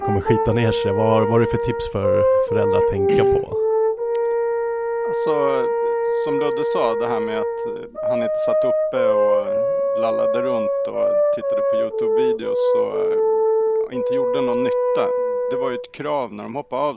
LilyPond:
\new Staff \with { instrumentName = "horn" } { \time 4/4 \tempo 4 = 121 g'8 a'8 ais'2. | c''4 ais'4 g'4 a'4 | ais'1~ | ais'1 |
dis''2 c''4 cis''4~ | cis''2 d''4 cis''4 | a'4 b'4 a'2 | b'1 | }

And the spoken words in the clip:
kommer skita ner sig. Vad, vad är det för tips för föräldrar att tänka på? Alltså, som Ludde sa, det här med att eh, han inte satt uppe och lallade runt och tittade på Youtube-videos och eh, inte gjorde någon nytta. Det var ju ett krav när de hoppade av